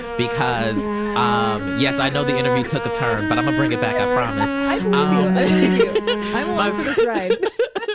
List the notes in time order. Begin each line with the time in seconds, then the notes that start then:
0.00 A#3
0.57 G#3
1.58 C#4
2.11 B3
2.66 A#3
3.18 D#4
3.71 B3
4.27 C#4
4.79 F#3
5.81 G#3